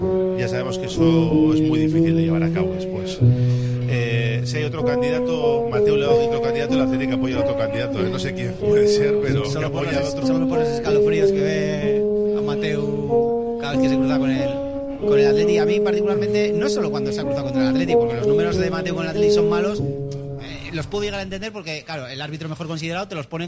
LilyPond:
\new Staff \with { instrumentName = "tuba" } { \time 4/4 \tempo 4 = 94 fis4. e8 dis4 e4 | fis4 b,2~ b,8 b8~ | b8 ais8 gis8 ais4 c'4 cis'8~ | cis'8 fis4 gis4 cis4 cis'8 |
c'8 ais8 gis8 g4 gis4.~ | gis8 ais4 c'4 cis'4 gis8~ | gis2. cis'8 c'8 | ais8 gis8 fis4 gis4 cis4 | }